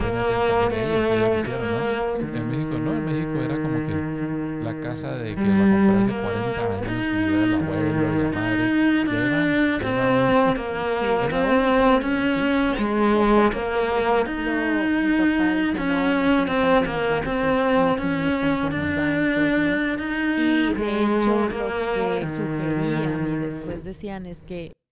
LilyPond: \new Staff \with { instrumentName = "cello" } { \time 4/4 \tempo 4 = 81 ais4 a4 ais4 dis4~ | dis2.~ dis16 g8.~ | g16 ais4 dis'4 dis4 dis'8.~ | dis'16 d'4 c'4 ais4 c'8.~ |
c'16 cis'4 gis4 ais4 dis'8.~ | dis'4~ dis'16 cis'4 c'8 ais8 c'8.~ | c'16 cis'4 d'4.~ d'16 dis'4 | gis4 ais4 dis2 | }